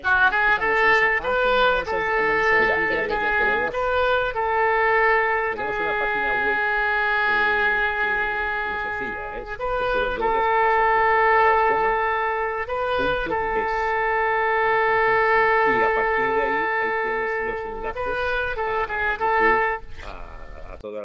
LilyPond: \new Staff \with { instrumentName = "oboe" } { \time 4/4 \tempo 4 = 97 fis'8 gis'8 a'4 b'4 a'4~ | a'4 gis'4 b'4 a'4~ | a'4 gis'2.~ | gis'2.~ gis'8 b'8~ |
b'8 a'2.~ a'8~ | a'8 b'4 a'2~ a'8~ | a'1~ | a'4 b'4 a'8 gis'8 a'4 | }